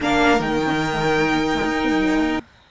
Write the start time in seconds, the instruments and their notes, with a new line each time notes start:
0.01 cello A#3, viola D4, violin A#4 F5
0.39 cello D#3, viola D#4, violin G5
1.62 cello D#4